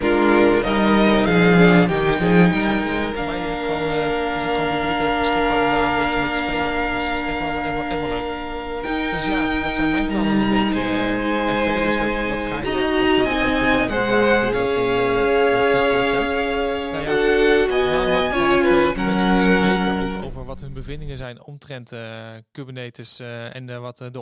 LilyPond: <<
  \new Staff \with { instrumentName = "violin" } { \time 4/4 \tempo 4 = 95 ais'4 dis''4 f''4 g''4~ | g''4 f''2.~ | f''1~ | f''2 g''2 |
ais''4 gis''2. | ais''4 gis''4 fis''4 f''4~ | f''2. fis''4 | gis''2 fis''2 | }
  \new Staff \with { instrumentName = "violin" } { \time 4/4 f'4 ais'4 gis'4 g'8 gis'8 | ais'1~ | ais'1~ | ais'1~ |
ais'4 c''2. | dis''2 c''4 cis''4~ | cis''2. a'4 | dis''4 cis''8 b'8 ais'2 | }
  \new Staff \with { instrumentName = "viola" } { \time 4/4 d'4 dis'4. d'8 dis'4~ | dis'4 d'2.~ | d'1~ | d'2 dis'2~ |
dis'1 | fis'4 dis'4 gis'2~ | gis'2. fis'4~ | fis'4 f'4 cis'2 | }
  \new Staff \with { instrumentName = "cello" } { \time 4/4 gis4 g4 f4 dis8 f8 | g8 gis8 ais2.~ | ais1~ | ais2 dis'2 |
g4 gis2. | dis'4 c'4 gis4 cis'4~ | cis'2. d'4 | b4 cis'4 fis2 | }
>>